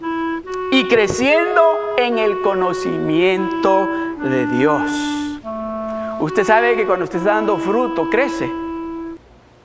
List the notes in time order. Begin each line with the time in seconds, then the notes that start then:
0.00 E4
0.43 F#4
1.26 G#4
2.08 F#4
3.33 E4
4.16 D4
5.42 A3
6.25 F#4
7.09 E4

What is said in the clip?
y creciendo en el conocimiento de Dios. Usted sabe que cuando usted está dando fruto, crece.